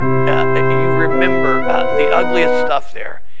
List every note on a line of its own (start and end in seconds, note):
0.00 1.08 C3
0.00 2.17 E4
0.00 1.63 G4
0.00 1.08 C5
1.09 1.62 C4
1.09 1.62 E5
1.62 1.89 B3
1.62 2.16 C5
1.62 2.70 F#5
1.92 2.15 A3
2.15 2.69 B3
2.15 2.70 D#4
2.15 2.70 B4